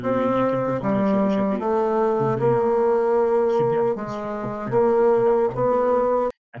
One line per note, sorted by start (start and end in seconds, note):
0.02 0.81 C4
0.81 1.59 G3
1.59 2.38 A3
2.39 3.95 A#3
3.95 4.70 G#3
4.70 5.49 A#3
5.54 6.31 B3